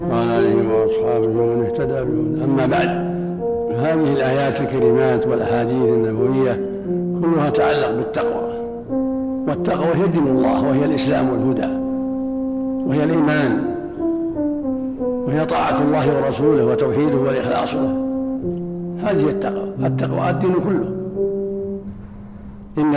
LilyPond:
\new Staff \with { instrumentName = "tuba" } { \time 4/4 \tempo 4 = 88 f8 g8 a4 ais4 dis4 | f4 ais2 a4 | ais8 a8 g4 f4 a4 | ais4 c'4 f4 c'4~ |
c'1 | f'8 e'8 d'8 c'8 b4 c'8 ais8 | a4 b4 c'4 f4 | g4 c4 fis4 g4 | }